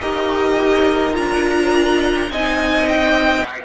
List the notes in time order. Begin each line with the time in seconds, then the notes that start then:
0.00 D#4 G4 A#4 D#5
1.12 D4 F4 A#5
2.30 C4 D#4 D#5 G#5
2.88 G5